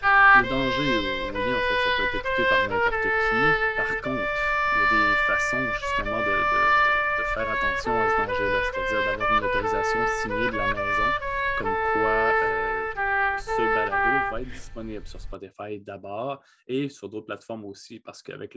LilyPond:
\new Staff \with { instrumentName = "oboe" } { \time 4/4 \tempo 4 = 134 g'4 c''2 b'4~ | b'4 c''4 ais'8 a'4.~ | a'4 d''2.~ | d''4 cis''8 d''2~ d''8~ |
d''8 cis''4 a'4 b'4 c''8~ | c''8 d''8 b'8 a'4. b'8 cis''8 | d''4 cis''4 a'2~ | a'4 g'4 a'4 g'4 | }